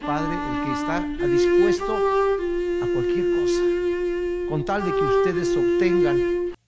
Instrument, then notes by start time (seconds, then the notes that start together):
viola
0.01 D4
1.18 F4
1.79 G4
2.38 F4
4.78 G4
5.32 F4